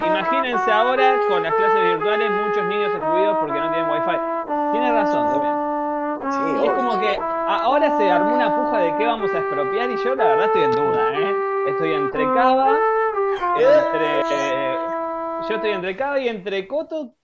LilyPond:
\new Staff \with { instrumentName = "trombone" } { \time 4/4 \tempo 4 = 121 dis'8 e'8 fis'4 gis'4 a'4 | gis'2 dis'4 e'4~ | e'4 d'2.~ | d'8 cis'4 fis'4 e'4 d'8~ |
d'2~ d'8 g'4.~ | g'8 a'2 g'4.~ | g'8 c'4 a'4 g'8 f'8 e'8~ | e'1 | }